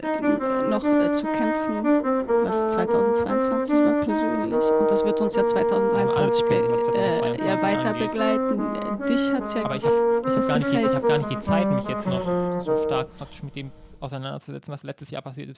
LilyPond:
\new Staff \with { instrumentName = "bassoon" } { \time 4/4 \tempo 4 = 147 dis'8 d'8 c'4 d'4 dis'4~ | dis'8 d'8 c'8 ais8 a4 ais4 | c'4 d'4 dis'4 dis4~ | dis4 ais2.~ |
ais2 dis'2 | c'4 gis4 cis'4 gis4 | ais4 c'4 cis'8 c'8 ais8 gis8 | g4 gis8 fis8 f4 dis4 | }